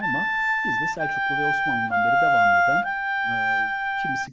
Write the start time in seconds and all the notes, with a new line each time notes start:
0.00 A5
0.98 G5
1.90 F5
2.84 G5